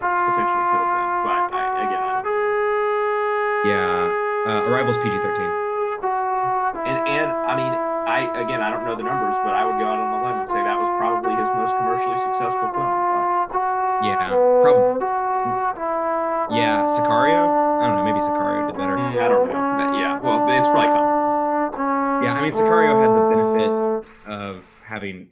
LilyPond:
\new Staff \with { instrumentName = "trombone" } { \time 4/4 \tempo 4 = 80 f'2 fis'4 gis'4~ | gis'1 | fis'4 e'2. | fis'2 f'4 fis'4~ |
fis'4 f'4 fis'4 b4 | fis'4 e'4 d'2~ | d'4 cis'8 b8 cis'4 d'4~ | d'4 cis'4 a2 | }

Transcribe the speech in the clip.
potentially could have been. But I again, I don't know whether it was. Yeah, uh, Arrival's PG thirteen. And and I mean, I again, I don't know the numbers, but I would go out on a limb and say that was probably his most commercially successful film. But yeah, probably. Yeah, Sicario. I don't know. Maybe Sicario did better. Mm, I don't know. But yeah, well, it's probably comparable. Yeah, I mean, Sicario had the benefit of having